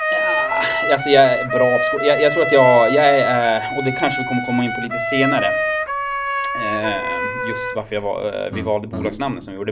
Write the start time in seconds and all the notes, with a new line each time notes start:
0.00 D#5
0.48 E5
0.98 F#5
1.23 E5
1.49 D#5
1.96 E5
3.42 F#5
4.89 E5
5.36 D#5
5.86 C#5
6.82 B4